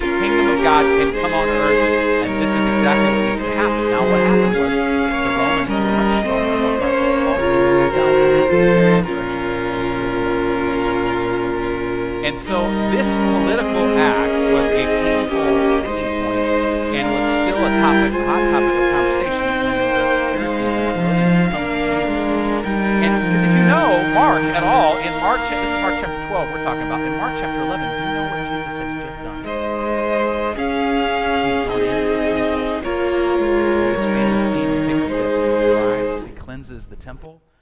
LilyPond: <<
  \new Staff \with { instrumentName = "violin" } { \time 4/4 \tempo 4 = 53 ais'4 c''4 cis''4 c''4 | f''4 dis''4 cis''4 c''4 | ais'2. dis''4~ | dis''2. f''8 g''8 |
gis''4 g''4 f''2 | g''2 f''4 g''4~ | g''2 dis''4 f''4 | dis''4 cis''2 c''4 | }
  \new Staff \with { instrumentName = "violin" } { \time 4/4 f'8 g'8 gis'4 ais'4 gis'4~ | gis'8 cis''8 ais'8 c''4 ais'4 a'8 | f'2. ais'4 | gis'4. g'8 c''4 ais'4 |
c''2. ais'4~ | ais'1~ | ais'2 c''4 gis'4~ | gis'4 ais'2 gis'4 | }
  \new Staff \with { instrumentName = "viola" } { \time 4/4 cis'4 dis'2. | cis'4. c'8 cis'8 f'8 fis'8 f'16 dis'16 | cis'2. dis'8 cis'8 | c'8 cis'8 dis'8 cis'8 dis'4 d'8 e'8 |
f'4 dis'2 d'4 | dis'2~ dis'8 d'8 dis'4~ | dis'2. cis'4 | dis'4 f'4 dis'2 | }
  \new Staff \with { instrumentName = "cello" } { \time 4/4 ais4 gis4 g4 gis8 fis8 | cis'8 ais8 g8 a8 ais8 cis8 dis8 f8 | ais,2. g4 | gis8 ais8 c'8 ais8 gis4. g8 |
gis8 ais8 c'8 ais8 gis8 f8 ais8 gis8 | g8 f8 dis4 ais4 dis4~ | dis2 gis4 cis'4 | c'4 ais8 gis8 g8 dis8 gis4 | }
>>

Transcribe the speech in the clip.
The kingdom of God can come on earth, and this is exactly what needs to happen. Now, what happened was the Romans, who were much stronger and more powerful, caught Judas the Galilean and his insurrectionists and killed them all. And so this political act was a painful sticking point and was still a topic, a hot topic of conversation when the Pharisees and the Herodians come to Jesus. And because if you know Mark at all, in Mark, this is Mark chapter 12 we're talking about. In Mark chapter 11, do you know what Jesus has just done? He's gone into the temple, and this famous scene where he takes a whip and he drives, he cleanses the temple